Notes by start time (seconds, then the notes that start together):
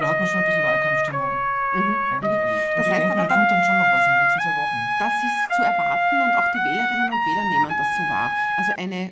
0.00 D#5
1.12 C#5
2.22 D#5
3.28 F5
4.37 G#5
5.49 F5
6.54 F#5
7.11 A#5
7.68 G#5